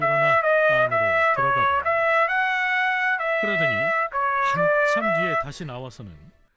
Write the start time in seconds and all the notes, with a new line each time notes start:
0.00 E5
0.42 D#5
0.90 E5
1.36 C#5
1.84 E5
2.28 F#5
3.19 E5
4.12 C#5
4.56 D5
5.01 E5